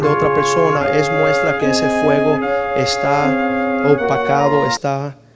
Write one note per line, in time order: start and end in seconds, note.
0.00 0.80 C#3
0.00 0.81 F4
0.00 0.77 G#4
0.00 0.80 C#5
0.77 1.60 C#4
0.77 4.02 G#4
0.77 1.57 C#5
0.77 1.60 F5
1.59 2.41 C4
1.59 2.39 D#5
1.59 2.40 G#5
2.40 3.21 C#4
2.40 4.77 C#5
2.40 3.97 F5
3.21 3.98 C4
3.97 4.77 A#3
3.97 4.42 F#4
3.97 4.37 F#5
4.38 4.77 F4
4.38 4.77 A#5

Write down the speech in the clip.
de otra persona, es muestra que ese fuego está opacado, está